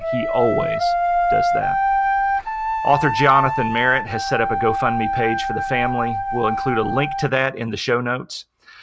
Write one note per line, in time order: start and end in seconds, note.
0.00 0.79 E5
0.79 1.59 F5
1.59 2.40 G5
2.44 4.05 A5
4.05 7.29 G5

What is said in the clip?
He always does that. Author Jonathan Merritt has set up a GoFundMe page for the family. We'll include a link to that in the show notes.